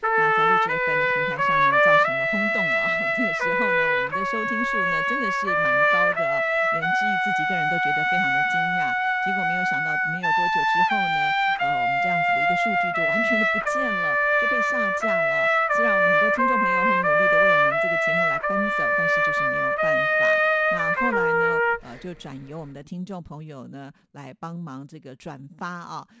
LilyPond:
\new Staff \with { instrumentName = "trumpet" } { \time 4/4 \tempo 4 = 88 a'4 b'4 cis''8 d''8 e''4~ | e''4 b'4 cis''2 | d''4 e''4 fis''2~ | fis''2. a''4 |
g''4 f''2 e''4 | d''2 e''4 d''4 | c''4 d''4 e''4 d''4~ | d''4 dis''4. d''16 c''16 ais'4 | }